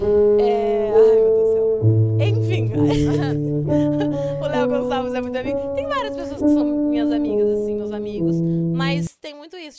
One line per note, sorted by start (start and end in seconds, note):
0.00 0.90 G#3
0.90 1.81 A3
1.81 2.72 A2
2.73 3.64 D3
3.68 4.11 D4
4.11 4.52 C#4
4.52 5.43 B3
5.44 6.35 C#4
6.40 7.27 D4
7.27 8.17 G#3
8.17 9.07 E3